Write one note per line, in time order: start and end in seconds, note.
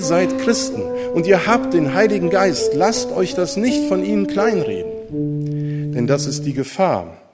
0.01 0.73 C4
0.73 1.46 B3
1.48 2.20 C4
2.20 2.57 B3
2.57 2.93 A3
2.93 3.29 B3
3.29 3.65 C#4
3.67 4.37 D4
4.37 5.10 A3
5.10 6.56 D3